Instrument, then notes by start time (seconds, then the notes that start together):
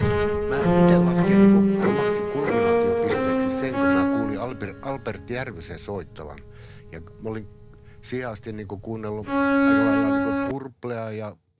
double bass
0.01 G#3
0.63 F3
1.22 G3
1.85 G#3
2.49 A#3
3.13 C4
3.72 C#4
4.32 G#3
9.26 C#4